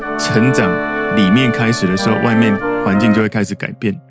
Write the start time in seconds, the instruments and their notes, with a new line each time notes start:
0.00 bassoon D3, saxophone A3, oboe F#4, trumpet D5
1.95 bassoon G3, saxophone A#3, oboe G4
2.26 bassoon A3, saxophone C4
2.59 bassoon A#3, saxophone D4, oboe F4
2.91 bassoon C4, saxophone D#4, trumpet D#5